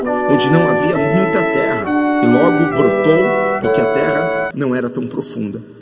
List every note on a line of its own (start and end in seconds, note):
0.00 0.90 B3
0.00 0.92 F#4
0.00 0.94 D5
0.07 0.94 D4
0.92 1.84 C#4
0.92 1.81 E4
0.92 1.83 A4
0.92 1.83 E5
1.82 2.72 D4
1.82 2.73 D4
1.82 2.28 F#4
1.82 2.71 F#5
2.29 3.19 G4
2.71 3.61 G3
2.71 3.61 B4
2.71 3.61 E5
3.19 3.63 F#4
3.61 4.50 A3
3.61 4.51 E4
3.61 4.51 C#5
3.61 4.51 F#5